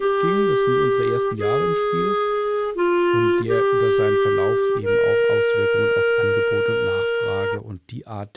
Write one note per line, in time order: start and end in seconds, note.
0.00 1.36 G4
1.37 2.75 G#4
2.75 3.44 F4
3.46 4.82 G4
4.82 7.58 A#4